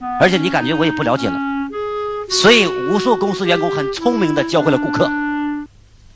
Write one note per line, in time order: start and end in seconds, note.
0.00 0.29 B3
0.29 0.56 C#4
0.56 1.12 D#4
1.13 1.70 C#4
1.70 2.26 G#4
2.27 3.40 F#4
3.41 3.96 G4
3.96 4.53 E4
4.54 5.66 D4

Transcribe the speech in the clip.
而且你感觉我也不了解了。所以，无数公司员工很聪明的教会了顾客，